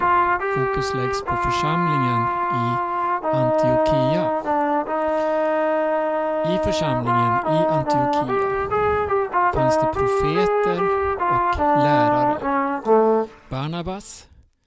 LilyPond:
\new Staff \with { instrumentName = "trombone" } { \time 4/4 \tempo 4 = 145 f'4 g'2 f'4~ | f'2.~ f'8. dis'16~ | dis'2~ dis'8. d'4 dis'16~ | dis'1~ |
dis'4 f'4 dis'4 d'4 | g'4 gis'4 g'8 f'8 dis'4 | g'4 gis'4 g'4 f'4 | d'2 cis'4 a4 | }